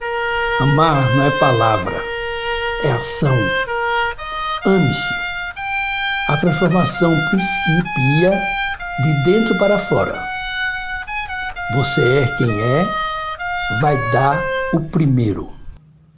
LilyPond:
\new Staff \with { instrumentName = "oboe" } { \time 4/4 \tempo 4 = 130 ais'2 c''2 | ais'2. c''4 | ais'4 dis''4 f''2 | g''2 f''8 dis''8 f''4 |
g''4 gis''4 g''4 f''4~ | f''2 fis''2 | gis''8 fis''8 f''2 dis''4~ | dis''4 f''4 cis''4 c''4 | }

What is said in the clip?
Amar não é palavra, é ação. Ame-se. A transformação principia de dentro para fora. Você é quem é, vai dar o primeiro